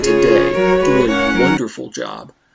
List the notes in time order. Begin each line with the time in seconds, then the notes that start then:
0.00 C#3 F4 G#4 C#5
0.53 F#3 F#4 A#4
0.80 G#3 B4
1.05 A#3 C#4 C#5 F#5
1.33 F#3 A#4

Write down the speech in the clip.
today do a wonderful job